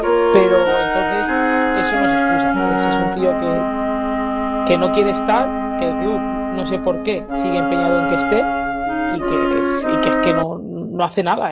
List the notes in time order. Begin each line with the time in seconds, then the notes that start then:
0.00 A#3 F4 A#4 C#5
0.65 D#4 F#5
1.26 C4 G#4
1.91 C#4 F5
2.53 F#3 A#4 F#5
3.14 G#3 C4 G#4 D#5
7.26 C#3 C#4 F5
8.86 D#4
9.18 C#4 F4 D#5
9.50 C#5
9.80 C4 D#4 D#5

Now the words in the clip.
Pero entonces, eso no es excusa. Es, es un tío que, que no quiere estar, que el club, no sé por qué, sigue empeñado en que esté y que, y que es que no, no hace nada.